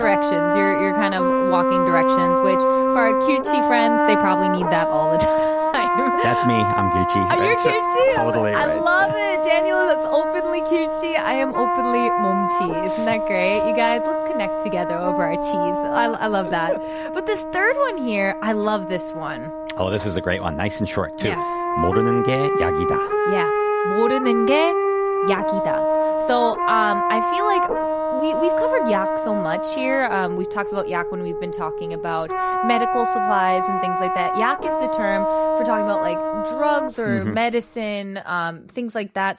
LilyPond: \new Staff \with { instrumentName = "trombone" } { \time 4/4 \tempo 4 = 52 d'4 c'2 d'4 | dis'4 f'2 dis'4~ | dis'2 f'4 dis'4~ | dis'4 d'4 dis'2~ |
dis'2~ dis'8 f'8 g'4 | gis'4 g'4 dis'4 f'4 | dis'2 gis'2 | fis'2 dis'2 | }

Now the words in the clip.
directions. You're you're kind of walking directions, which for our cutesy friends, they probably need that all the time. That's me. I'm guilty. Are you right? So- cutesy? Totally. I right. love it, Daniel. That's openly cutesy. I am openly momchi. Isn't that great, you guys? Let's connect together over our cheese. I, I love that. but this third one here, I love this one. Oh, this is a great one. Nice and short too. Yeah. 모르는 게 약이다. Yeah. 모르는 게 약이다. So, um, I feel like we, we've covered yak so much here. Um, we've talked about yak when we've been talking about medical supplies and things like that. Yak is the term for talking about like drugs or medicine, um, things like that.